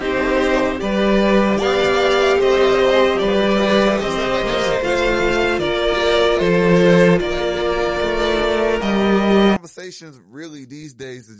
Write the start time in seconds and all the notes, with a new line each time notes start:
0.00 C4 D#4 G4 C5
0.78 G3 G4 B4 D5
1.58 B3 D5 F5
2.38 C4 C5 D#5
3.18 G3 B4 D5
3.99 C4 C5 D#5
4.40 A#3
4.80 A3 F4 F5
5.59 A#3 A#4 D5
6.38 F3 A4 C5
7.19 A#3 A#4 D5
8.01 A3
8.81 G3 G4 D#5